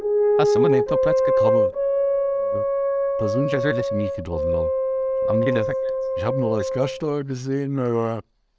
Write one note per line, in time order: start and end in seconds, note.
0.00 0.86 G#4
0.86 1.72 C5
1.72 4.28 C#5
4.28 7.06 C5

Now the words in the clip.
Hast du mal den Top-Platz getroffen? Äh, persönlich persönlich nicht getroffen, glaube ich. habe noch als Gast da gesehen, äh,